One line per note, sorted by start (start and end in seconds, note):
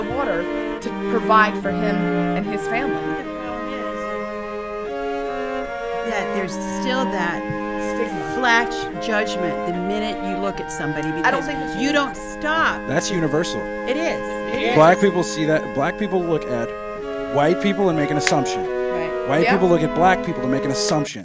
0.00 0.40 A#3
0.00 0.80 D4
0.00 0.80 F4
0.00 1.61 A#4
0.41 0.82 A3
0.80 1.61 G3
0.80 1.61 D#4
0.80 1.62 G4
1.61 2.43 F3
1.61 2.41 D4
1.61 2.43 G#4
1.61 2.43 F5
2.41 3.22 D#3
2.41 4.04 D#4
2.41 3.24 G4
2.41 3.24 G5
3.22 4.84 G#3
3.22 4.87 C5
3.22 4.85 D#5
4.06 5.69 G#4
4.85 5.27 C#4
4.85 7.30 C#5
4.85 6.47 F5
5.27 5.65 C4
5.65 6.05 A#3
5.65 6.46 A#4
6.07 6.47 G#3
6.46 7.28 G3
6.46 9.70 D#4
6.46 7.29 A#5
7.29 8.09 G#3
7.29 8.11 C5
7.29 8.10 G#5
8.09 8.90 A#3
8.09 8.93 G4
8.09 8.91 G5
8.92 9.73 G#3
8.92 9.70 C5
8.92 10.52 F5
9.70 10.53 D4
9.70 12.13 A#4
9.77 10.54 A#3
10.52 12.13 D#3
10.52 16.21 D#4
10.52 12.15 G5
12.13 17.00 G#3
12.13 17.00 C5
12.13 16.19 G#5
16.19 17.84 G#4
16.19 17.00 D#5
17.01 17.82 C#4
17.01 18.63 C#5
17.01 17.84 E5
17.84 18.65 A#3
17.84 19.46 F#4
17.84 18.66 F#5
18.63 19.03 B3
18.63 21.06 B4
18.63 19.47 D#5
19.03 19.43 A#3
19.46 21.07 G#3
19.46 20.27 B3
19.46 20.27 E5
20.27 21.07 G#4
20.27 21.07 D#5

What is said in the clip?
water to provide for him and his family. But the problem is that that there's still that stigma flash judgment the minute you look at somebody because I don't think that you you can- don't stop. That's universal. It is. It the- is. Black people see that. Black people look at white people and make an assumption. Right. White Yeah. people look at black people and make an assumption.